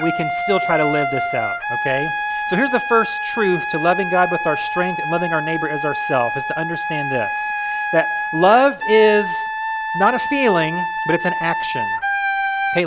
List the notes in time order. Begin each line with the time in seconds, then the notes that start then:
0.00 F5
1.60 G#5
8.80 A5
12.01 G5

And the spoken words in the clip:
we can still try to live this out, okay? So here's the first truth to loving God with our strength and loving our neighbor as ourself is to understand this that love is not a feeling, but it's an action. Okay,